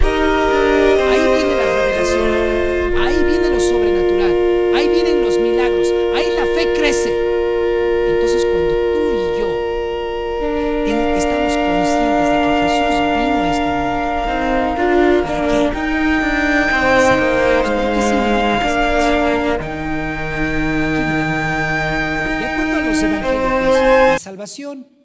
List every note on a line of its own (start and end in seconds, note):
0.00 0.49 D#4
0.00 1.93 G4
0.00 0.97 A#4
0.00 2.89 D#5
0.50 0.97 D4
0.97 1.43 C4
0.97 2.90 C5
1.43 1.92 A#3
1.93 2.88 A3
1.93 10.40 F4
2.88 14.25 A#3
2.88 16.70 A#4
2.88 10.87 D5
10.40 14.26 D4
10.89 15.72 F5
14.26 14.75 C4
14.26 14.75 D#4
14.76 15.24 D4
14.76 15.25 F4
15.24 15.72 A#3
15.24 15.75 D4
15.72 16.21 D#4
15.72 18.61 D#4
15.72 17.63 G5
16.21 16.69 D4
16.71 17.18 C4
16.71 18.62 C5
17.18 17.64 A#3
17.63 18.61 G#3
17.63 19.56 F5
18.61 19.59 A#3
18.61 19.58 D4
18.61 23.22 A#4
19.59 22.25 D#3
19.59 24.18 D#4
19.59 23.72 G5
22.26 23.23 D#4
23.22 24.18 C4
23.22 24.18 C5
23.73 24.18 G#5